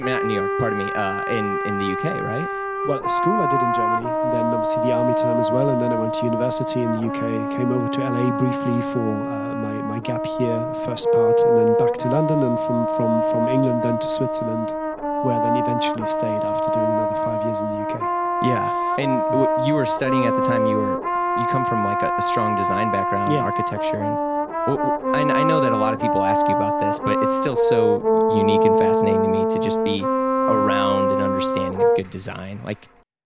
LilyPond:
\new Staff \with { instrumentName = "trombone" } { \time 4/4 \tempo 4 = 60 g'2. f'4 | dis'2. cis'4~ | cis'2 dis'4 ais4 | dis'2. d'4 |
dis'2 f'4 dis'4 | c'4 f'2~ f'8. dis'16 | d'8 e'16 d'16 c'4 d'4 c'8 ais8 | a2 c'4.~ c'16 ais16 | }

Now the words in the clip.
me, not in New York. Pardon me. Uh, in in the UK, right? Well, school I did in Germany, then obviously the army time as well, and then I went to university in the UK. Came over to LA briefly for uh, my my gap year first part, and then back to London, and from from from England then to Switzerland, where I then eventually stayed after doing another five years in the UK. Yeah, and you were studying at the time. You were you come from like a, a strong design background, yeah. architecture, and I, I know that a lot of people ask you about this, but it's still so unique and fascinating to me to just be around an understanding of good design. Like,